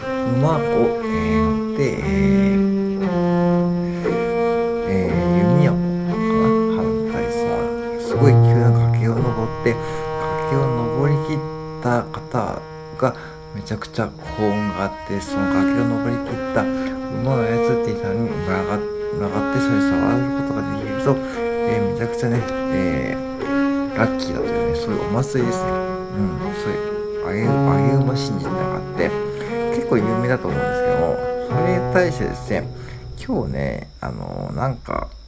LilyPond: \new Staff \with { instrumentName = "double bass" } { \time 4/4 \tempo 4 = 59 c'8 ais8 a4 g4 f4 | ais4 f4 a4 ais4 | ais,4 dis2.~ | dis2 dis'4 cis'4 |
c'4 ais4 gis4 cis'4~ | cis'8 c'8 ais4 c'4 cis'8 c'8 | ais8 gis8 fis4 gis4 cis4 | fis8 gis8 ais8 fis8 b4 b,4 | }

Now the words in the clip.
馬を、えー、乗って、えー、えー、弓矢をかな？放ったり、その、すごい急な崖を登って、崖を登りきった方が、めちゃくちゃ幸運があって、その崖を登りきった馬を操っていたのに群がってそれ触ることができると、えー、めちゃくちゃね、えー、ラッキーだというね、そういうお祭りですね。うん、そういう、あげ、あげ馬神事ってのがあって、結構有名だと思うんですけども、それに対してですね、今日ね、あのー、なんか、